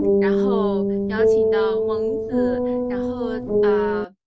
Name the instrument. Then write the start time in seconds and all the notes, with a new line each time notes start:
tuba
0.00 G3
1.15 A3
2.31 B3
3.47 G#3